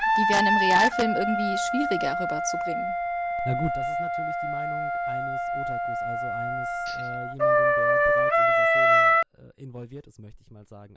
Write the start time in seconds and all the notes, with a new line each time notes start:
0.00 A5
0.90 F5
7.39 D5
8.31 E5